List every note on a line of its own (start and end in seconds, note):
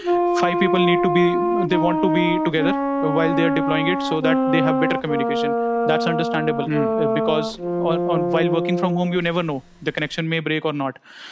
0.00 1.67 F4
1.67 2.50 D#4
2.53 4.18 C#4
4.18 5.02 C4
5.03 6.68 A#3
6.68 7.51 A3
7.54 9.20 F3